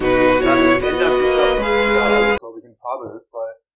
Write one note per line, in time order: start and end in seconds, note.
0.00 0.80 B2
0.00 0.38 D#4
0.00 0.79 F#4
0.00 0.40 B4
0.40 0.78 E4
0.40 0.80 C#5
0.78 1.19 B3
0.78 1.58 F#4
0.78 2.38 B4
0.78 1.62 D#5
1.19 1.57 A#3
1.57 2.37 G#3
1.57 2.38 G#4
1.57 2.38 F5